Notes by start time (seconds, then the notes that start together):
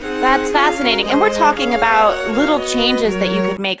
0.00 C4 D#4 G#4 F#5
0.52 C#4 F4 F5
0.79 F#4 A#4
1.01 G#3 G#4 C5 D#5
1.54 C#4 C#5 F5
1.83 B3
2.05 A#3 F#4 F#5
2.32 F5
2.52 B3 D#5
2.78 B4
3.05 F#3 A#4 C#5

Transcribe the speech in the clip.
That's fascinating. And we're talking about little changes that you could make.